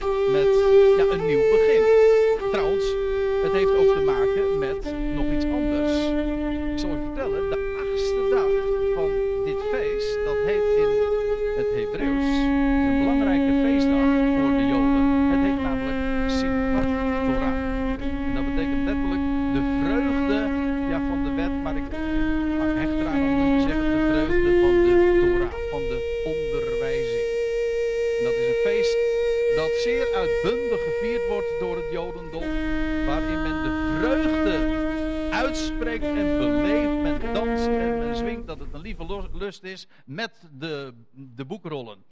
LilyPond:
\new Staff \with { instrumentName = "viola" } { \time 4/4 \tempo 4 = 50 g'4 a'4 g'2 | d'2 g'2 | gis'2 cis'2~ | cis'4 c'2 cis'4~ |
cis'2~ cis'16 dis'4 cis'8 dis'16~ | dis'16 f'4 ais'2~ ais'8.~ | ais'2. dis'4~ | dis'2 d'4 ais4 | }